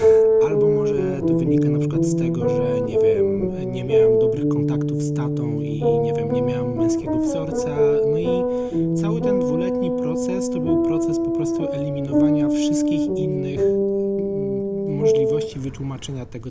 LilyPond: \new Staff \with { instrumentName = "tuba" } { \time 4/4 \tempo 4 = 124 a4 gis4 fis8 e8 d4 | e4 b4 a8 g8 fis4 | a4 d2. | ais4 b4 e'8 dis'8 cis'8 b8 |
a4 b4 e4 b4~ | b2 e'2 | cis'4 d'2 fis4 | g2. a4 | }